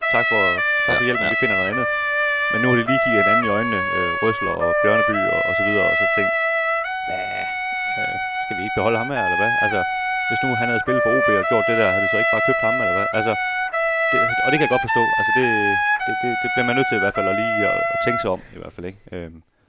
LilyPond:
\new Staff \with { instrumentName = "trumpet" } { \time 4/4 \tempo 4 = 105 e''4 d''4 e''4 d''4~ | d''4 e''4 cis''2 | d''4 e''2. | fis''1 |
gis''4 fis''2 d''4 | e''2. fis''4 | e''4 fis''8 gis''16 g''16 a''4 gis''4 | fis''2 e''2 | }